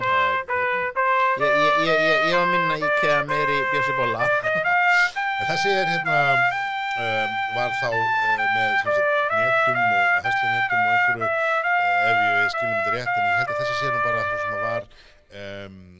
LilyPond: \new Staff \with { instrumentName = "trumpet" } { \time 4/4 \tempo 4 = 129 c''4 b'4 c''4 d''4 | dis''4 c''4 d''4 c''4~ | c''4 d''8 dis''8 f''4 g''4~ | g''4 f''4 g''2~ |
g''4 a''4 g''4 d''4 | e''4 f''4 g''4 f''4 | e''4 f''2 e''4 | f''4 d''2. | }